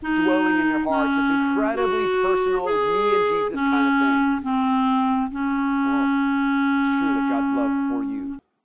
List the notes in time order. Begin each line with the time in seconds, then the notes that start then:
0.02 D#4
0.88 C#4
1.74 F#4
2.64 G#4
3.53 C#4
4.42 C4
5.31 C#4